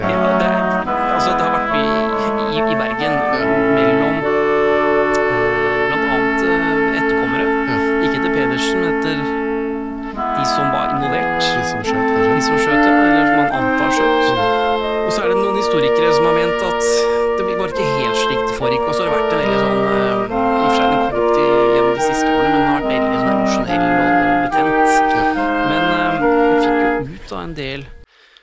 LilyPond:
<<
  \new Staff \with { instrumentName = "flute" } { \time 4/4 \tempo 4 = 71 fis'4 b'4 cis''4. d''8 | e''4 d''2 e''4~ | e''1~ | e''2. f''4 |
g''4 f''8 dis''8 d''2~ | d''4 c''4 d''4 dis''4 | f''4 d''4 g''4 dis''4 | f''4 g''4 f''2 | }
  \new Staff \with { instrumentName = "oboe" } { \time 4/4 cis'8 dis'8 e'2 a'4~ | a'1~ | a'1 | e'4 gis'4 a'2 |
c''2 ais'2~ | ais'4 c''4 ais'2 | c''4 ais'2. | gis'4 g'4 c''4 ais'8 gis'8 | }
  \new Staff \with { instrumentName = "clarinet" } { \time 4/4 a4 b4 a8 gis8 a8 b8 | cis'4 fis'2 cis'4~ | cis'1 | b2 c'4 d'4 |
dis'4 f'2.~ | f'2. g'4 | c'4 f'4 dis'8 d'8 c'4 | d'4 dis'2 d'4 | }
  \new Staff \with { instrumentName = "bassoon" } { \time 4/4 fis4 gis4 a2 | a,4 d2 a4~ | a1 | gis4 e4 a4 d'4 |
c'8 ais8 a4 ais2~ | ais4 a4 ais8 a8 g4 | a4 ais4 dis4 gis8 g8 | f4 dis4 gis4 ais4 | }
>>